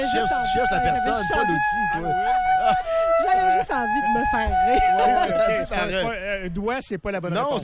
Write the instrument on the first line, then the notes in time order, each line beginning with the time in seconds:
flute
0.00 F#5
1.17 G#5
2.02 F#5
2.84 E5
3.22 F#5
3.68 G#5
4.47 F#5
5.27 E5